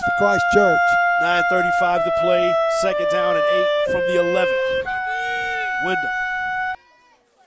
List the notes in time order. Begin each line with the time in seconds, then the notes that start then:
0.00 F5
1.94 E5
2.89 D5
3.86 C5
4.84 F#5